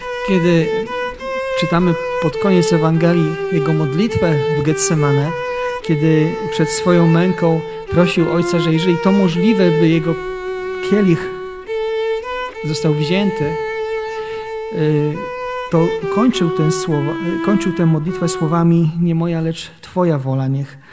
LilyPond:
\new Staff \with { instrumentName = "violin" } { \time 4/4 \tempo 4 = 103 b'4 a'8 b'8 c''4 b'4 | a'4 g'2 a'4 | g'8 a'8 b'4 a'2~ | a'4. g'8 f'4 ais'4 |
a'4 fis'2. | a'4 b'8 a'2~ a'8~ | a'2 b'4 a'8 g'8 | fis'4 e'2 fis'4 | }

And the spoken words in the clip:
kiedy czytamy pod koniec Ewangelii jego modlitwę w Getsemane, kiedy przed swoją męką prosił Ojca, że jeżeli to możliwe, by jego kielich został wzięty, y, to kończył, ten słowa, kończył tę modlitwę słowami nie moja, lecz Twoja wola niech